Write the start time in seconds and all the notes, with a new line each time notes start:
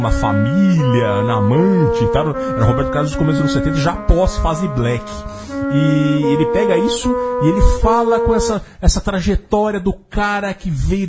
0.00 C#4
0.77 B3
1.52 A#3
2.32 C4
3.09 C#4
3.92 G#3
5.47 C#4
6.21 A#3
7.01 B3
7.81 A#3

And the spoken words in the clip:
na família, na amante e tal. Era Roberto Carlos dos começos dos anos 70, já pós-fase black. E ele pega isso e ele fala com essa, essa trajetória do cara que veio